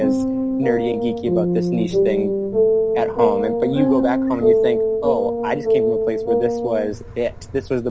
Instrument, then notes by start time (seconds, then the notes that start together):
tuba
0.00 C4
0.62 A#3
1.26 F3
1.91 G3
2.52 A3
3.16 A#3
3.75 C4
4.41 A3
5.02 A#3
5.63 A3
6.26 A#3